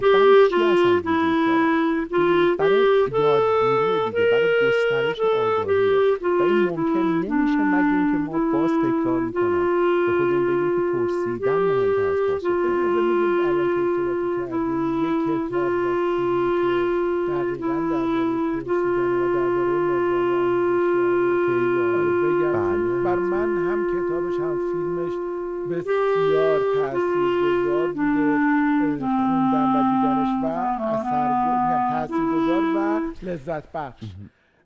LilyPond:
\new Staff \with { instrumentName = "clarinet" } { \time 4/4 \tempo 4 = 58 g'8 f'8 e'4 f'8 g'8 a'4 | ais'4 a'8 g'8 f'8 e'8 d'4 | e'4 f'2 g'4 | f'2 e'4 f'4~ |
f'4 e'4 f'2~ | f'1~ | f'4 g'4 f'4 d'4 | c'4. b16 a16 b4 e'4 | }